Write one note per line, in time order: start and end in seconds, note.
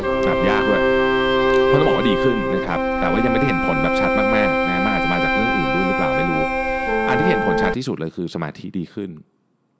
0.00 2.69 C3
0.00 7.73 E4
0.00 2.65 G4
0.00 2.67 C5
2.67 6.86 C4
2.67 7.74 C5
2.67 7.74 G5
6.86 7.74 A3